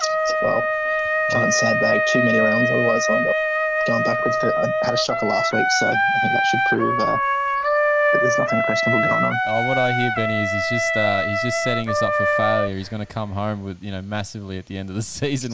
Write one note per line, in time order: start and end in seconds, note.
0.00 5.07 D#5
5.09 5.51 E5
5.52 5.93 F#5
5.93 6.77 G5
6.78 7.63 C#5
7.63 8.47 D5
8.47 9.31 E5
9.31 10.15 F#5
10.15 11.84 E5
11.87 12.71 D5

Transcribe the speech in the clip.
to, well can't sandbag too many rounds, otherwise I'll end up going backwards. But I had a shocker last week, so I think that should prove uh, that there's nothing questionable going on. Oh, what I hear, Benny, is he's just uh, he's just setting us up for failure. He's going to come home with you know massively at the end of the season